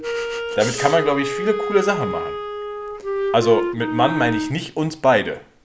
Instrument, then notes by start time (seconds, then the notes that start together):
clarinet
0.00 A#4
0.75 G#4
3.02 G4
3.36 F4
3.76 D#4